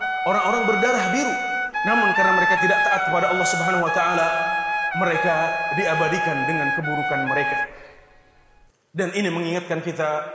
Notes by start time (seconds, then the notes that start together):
0.00 F#5
1.73 G#5
2.14 A5
2.56 G#5
2.97 F#5
3.85 G#5
4.91 F#5
5.13 G#5
6.83 F#5
7.25 G#5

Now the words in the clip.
orang-orang berdarah biru. Namun karena mereka tidak taat kepada Allah Subhanahu wa taala, mereka diabadikan dengan keburukan mereka. Dan ini mengingatkan kita